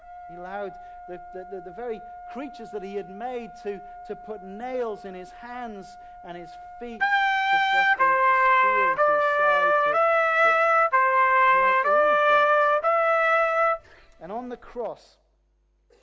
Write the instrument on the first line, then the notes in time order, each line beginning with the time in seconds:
trumpet
0.00 F5
6.99 G5
7.98 C5
8.97 D5
9.93 E5
10.92 C5
11.84 D5
12.82 E5